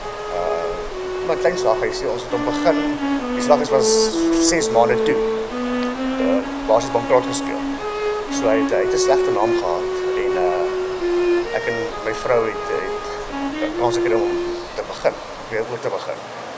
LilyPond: \new Staff \with { instrumentName = "viola" } { \time 4/4 \tempo 4 = 131 gis'2 fis'2~ | fis'4 d'4. cis'8 b4 | a4 e4 a2 | b4 c'4 cis'2~ |
cis'4 gis'4 cis'4 fis'4~ | fis'8 f'8 fis'2. | f'4 ais'4 gis'2~ | gis'4 cis'8 dis'8 f'2 | }